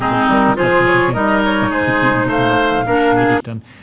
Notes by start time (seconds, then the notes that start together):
0.00 G#3 C4 D#4 G#4
0.27 G3 A#4
0.55 F3 F4 G#4 C5
0.85 C#5
1.13 G3 D#4 A#4 D#5
1.44 C#5
1.70 G#3 G#4 C5
2.25 A3 C5 F5
2.85 A#3 D4 A#4
3.15 G#4